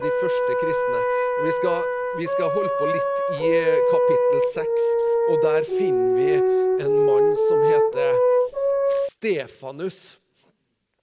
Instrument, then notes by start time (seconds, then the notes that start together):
horn
0.00 B4
2.24 C#5
3.40 B4
4.55 A#4
5.68 F#4
6.81 G#4
7.35 A4
7.92 B4
8.53 C#5